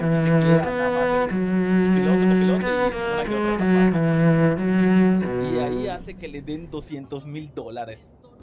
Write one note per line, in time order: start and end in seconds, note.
0.00 0.63 E3
0.63 1.29 B3
1.30 2.61 F#3
2.61 2.92 B3
2.92 3.24 A#3
3.27 3.59 G#3
3.59 3.92 F#3
3.92 4.56 E3
4.56 5.21 F#3
5.24 5.89 B2